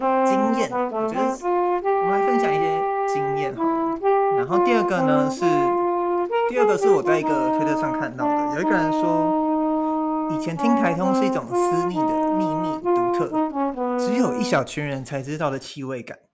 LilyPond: \new Staff \with { instrumentName = "saxophone" } { \time 4/4 \tempo 4 = 131 c'4. b8 a8 c'8 f'4 | g'2.~ g'8. e'16~ | e'8. g'4 f'4 c'4 f'16~ | f'4.~ f'16 ais'8 gis'8 g'8 f'8 dis'16~ |
dis'4.~ dis'16 d'4 dis'4~ dis'16~ | dis'2. cis'4 | c'4 f'4 dis'2 | f'4 dis'8 cis'8 b2 | }